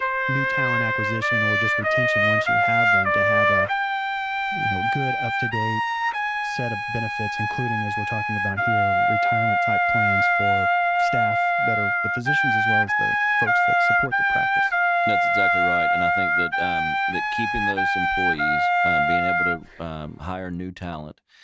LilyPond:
\new Staff \with { instrumentName = "trumpet" } { \time 4/4 \tempo 4 = 98 c''2 d''4 dis''4 | f''4 d''4 g''2~ | g''4 ais''4 gis''2~ | gis''2 f''2~ |
f''1 | g''4 gis''4 f''4 g''4 | f''2. g''4 | gis''4 g''4 f''2 | }